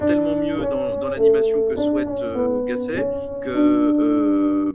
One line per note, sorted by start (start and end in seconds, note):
0.00 0.59 D4
0.60 1.17 C#4
1.17 1.75 A3
1.76 2.06 D4
2.06 2.34 C#4
2.34 2.93 B3
2.95 3.54 C#4
3.54 4.71 D4